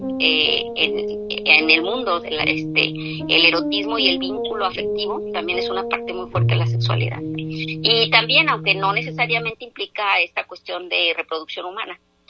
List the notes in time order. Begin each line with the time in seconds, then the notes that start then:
0.00 C4
0.44 A#3
0.79 G#3
1.58 A#3
2.39 D#3
3.19 D#4
3.57 D4
3.97 C4
4.34 A#3
4.77 G#3
5.51 A#3
6.34 A#2
7.13 D#3